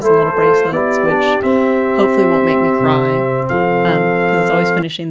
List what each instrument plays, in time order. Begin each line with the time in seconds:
0.00 tuba A3, trombone E4, horn A4, trumpet C5
0.38 trombone F4
0.70 tuba B3, trombone E4, horn G4, trumpet D5
1.08 trombone D4
1.41 trombone C4, tuba C4, trumpet E5
2.79 tuba C3
3.48 tuba F3, horn A4, trumpet F5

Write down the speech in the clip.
some little bracelets, which hopefully won't make me cry, because um, it's always finishing